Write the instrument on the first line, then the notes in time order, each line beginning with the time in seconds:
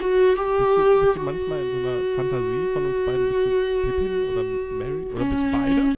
viola
0.00 F#4
0.35 G4
1.16 F#4
5.17 C#4